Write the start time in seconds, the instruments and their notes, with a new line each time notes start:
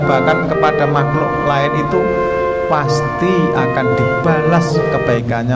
0.00 tuba F3, trombone C4, horn A4, trumpet F5
0.45 horn A#4, trumpet D#5
0.51 tuba G3, trombone G4
0.70 tuba A3
0.95 tuba A#3, trombone F4, trumpet D5
1.89 tuba A3, trumpet C5, horn C5
2.82 tuba A#3, horn A#4, trumpet D5
3.56 trumpet D#5
3.80 tuba A3, horn C5, trumpet F5
4.22 tuba A#3, horn A#4, trumpet D5
4.68 tuba A3, trumpet D#5
4.77 trombone G4
4.95 tuba G3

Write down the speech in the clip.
bahkan kepada makhluk lain itu pasti akan dibalas kebaikannya